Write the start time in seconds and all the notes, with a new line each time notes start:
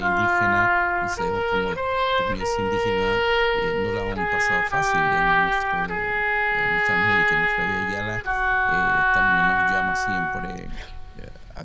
0.00 F4
1.17 A#4
1.75 C5
2.39 A#4
4.16 G#4
4.71 G4
5.88 G#4
8.24 F#4